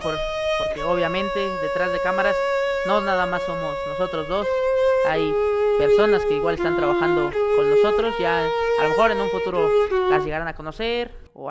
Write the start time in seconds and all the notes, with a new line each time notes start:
0.00 D#5
0.76 C#5
4.41 C5
5.12 G#4
6.57 F4
7.33 G#4
8.05 A#4
9.55 G#4
9.90 F#4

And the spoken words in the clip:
por, porque obviamente detrás de cámaras no nada más somos nosotros dos, hay personas que igual están trabajando con nosotros, ya a lo mejor en un futuro las llegarán a conocer o